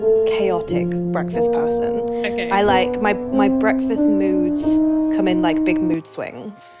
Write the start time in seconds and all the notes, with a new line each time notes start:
0.00 A3
0.69 F3
1.32 A#3
2.67 B3
3.31 C4
3.95 D4
4.62 D#4